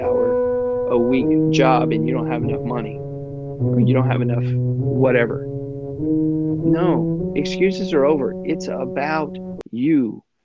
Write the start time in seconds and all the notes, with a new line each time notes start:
0.02 B3
1.19 D#3
2.42 C#3
3.59 B2
4.79 C#3
5.98 D#3
6.61 E3
7.18 F#3